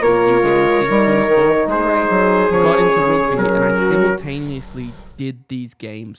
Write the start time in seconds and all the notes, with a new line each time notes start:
0.00 A#3 F4 A#4 C#5
0.42 G#3
0.85 G3 D#4
1.27 D#3
1.66 G#3 G#4 C5
2.09 F#3
2.49 F3 C#4 C#5
2.95 C#3
3.37 F#3 A#4
3.76 F#4